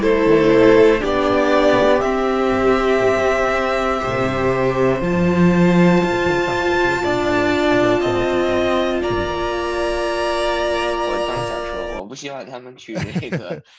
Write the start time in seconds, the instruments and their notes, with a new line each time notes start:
0.00 cello A3, viola E4, violin A4 C5
0.99 cello B3, viola D4, violin G4 D5
2.01 viola C4, cello C4, violin E5
3.99 cello C3, viola G4, violin C5
5.00 cello F3, viola F4, violin A5
6.03 cello F4
7.03 cello D4, violin D5
8.00 cello C4, violin D#5
9.01 cello A#3, violin D5 A#5